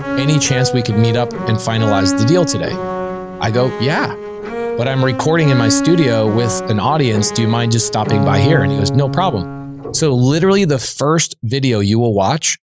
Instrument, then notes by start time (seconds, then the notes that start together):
double bass
0.00 C#4
0.46 B3
0.90 A#3
1.36 F#3
1.75 C#4
2.69 F#3
3.58 G#3
4.48 A#3
4.93 C4
5.38 C#4
6.25 F#3
7.17 G#3
8.06 C#3